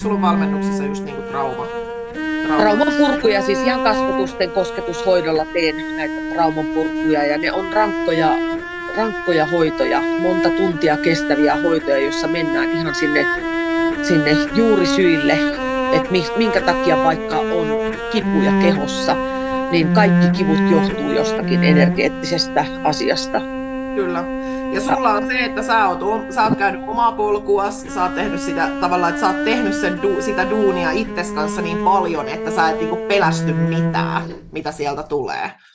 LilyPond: \new Staff \with { instrumentName = "cello" } { \time 4/4 \tempo 4 = 56 g4 ais4 dis'8 d'8 c'4 | ais4 dis'2 e'4 | f'4 e'4 d'4 e'4 | f'8 e'8 d'8 cis'8 d'8 c'8 ais8 c'8 |
a8. ais16 g8 c'4 f8 g8 a8 | f8 c'2.~ c'8~ | c'2 cis'4 d'4 | c'4 gis4 a4 e4 | }